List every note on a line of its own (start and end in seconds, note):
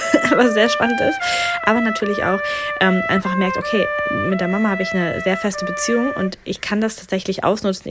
0.00 0.40 E5
0.43 0.81 D5
0.81 1.20 G5
1.20 1.60 F5
1.60 2.00 E5
2.02 2.81 D5
2.81 3.21 E5
3.24 3.61 C5
3.61 4.30 D5
4.30 5.50 E5
5.53 6.33 D5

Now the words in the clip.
was sehr spannend ist, aber natürlich auch ähm, einfach merkt, okay, mit der Mama habe ich eine sehr feste Beziehung und ich kann das tatsächlich ausnutzen.